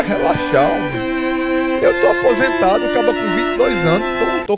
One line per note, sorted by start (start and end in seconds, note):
0.00 0.88 B3
0.00 0.91 D4
0.00 0.91 B4
0.00 1.82 G5
0.91 1.82 C4
0.91 1.80 E4
0.91 2.67 C5
1.81 4.46 F4
1.81 2.25 F4
1.81 2.69 A5
2.25 2.69 E4
2.69 3.56 D4
2.69 3.13 D5
2.69 3.57 A#5
3.15 3.59 E5
3.56 4.44 C4
3.56 4.00 F5
3.56 4.46 A5
4.00 4.44 E5